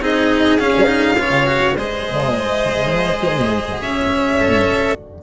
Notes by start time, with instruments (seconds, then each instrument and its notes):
0.00 bassoon C4, cello D#4, violin G#4 D#5
0.59 cello C#4, bassoon C#4, violin F5
0.86 cello D#4
1.17 bassoon C#3, cello F4, violin C#5
1.46 cello F#4
1.76 bassoon G#3, cello G#4, violin C5 D#5
3.81 bassoon C#4, violin C#5 E5
4.40 cello A4